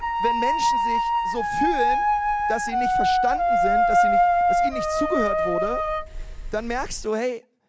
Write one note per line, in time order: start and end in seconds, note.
0.00 1.35 A#5
1.35 2.69 G#5
2.69 3.37 F#5
3.37 4.71 F5
4.71 6.06 D#5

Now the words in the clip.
wenn Menschen sich so fühlen, dass sie nicht verstanden sind, dass, sie nicht, dass ihnen nicht zugehört wurde, dann merkst du, hey,